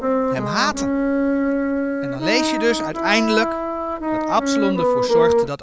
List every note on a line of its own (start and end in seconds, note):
0.00 0.37 C4
0.37 0.72 G#3
0.72 2.19 C#4
2.19 2.92 D#4
2.93 4.00 E4
4.00 4.37 D#4
4.37 4.74 C#4
4.74 5.08 B3
5.08 5.44 A#3